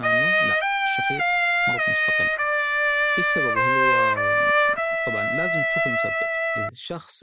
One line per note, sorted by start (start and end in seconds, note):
0.02 0.61 D#5
0.61 1.19 G5
1.19 1.77 F5
1.77 2.37 D#5
2.38 3.55 D5
3.55 4.15 C5
4.16 4.75 D5
4.76 6.69 E5